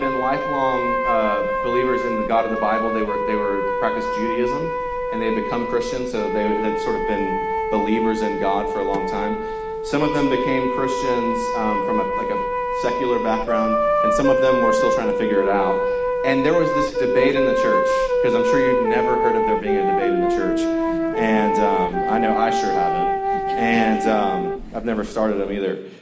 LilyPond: \new Staff \with { instrumentName = "flute" } { \time 4/4 \tempo 4 = 78 c''2. cis''4 | b'1 | a'1~ | a'4 b'2.~ |
b'4. d''4 c''4 b'8~ | b'4. c''8 b'8 c''4 b'8~ | b'8 a'4 g'8 f'8 e'4 a'8~ | a'8 g'2.~ g'8 | }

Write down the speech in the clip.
been lifelong uh, believers in the God of the Bible. They were they were practiced Judaism, and they had become Christians, so they had sort of been believers in God for a long time. Some of them became Christians um, from a, like a secular background, and some of them were still trying to figure it out. And there was this debate in the church, because I'm sure you've never heard of there being a debate in the church. And um, I know I sure haven't. And um, I've never started them either.